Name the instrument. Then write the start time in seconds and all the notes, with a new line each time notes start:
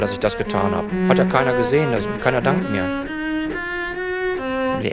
cello
0.00 B3
0.24 A#3
0.45 G#3
0.91 F#3
1.30 B3
1.73 A#3
1.98 G#3
2.19 A#3
2.42 F#3
2.62 C#4
3.06 D#4
3.53 F4
3.95 F#4
4.38 C4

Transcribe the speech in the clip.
dass ich das getan habe. Hat ja keiner gesehen das, und keiner dankt mir. Wenn wir